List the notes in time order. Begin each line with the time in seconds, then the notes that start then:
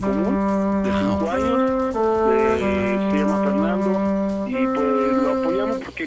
0.01 G3
1.29 C4
1.93 A3
2.59 G3
4.50 C4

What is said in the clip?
común de Ah, 5 ok. años, de, se llama Fernando, y pues lo apoyamos porque